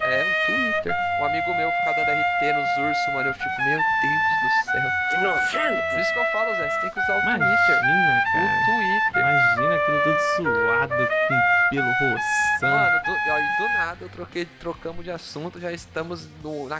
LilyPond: \new Staff \with { instrumentName = "trumpet" } { \time 4/4 \tempo 4 = 138 dis''2 f''2~ | f''2.~ f''8. fis''16~ | fis''16 gis''8 a''2 fis''4~ fis''16~ | fis''8. e''2.~ e''16 |
fis''4 f''4 g''4 a''4~ | a''4 f''4 d''2 | ais'4 d''8 dis''8 f''4 fis''4 | gis''4 f''4 gis''2 | }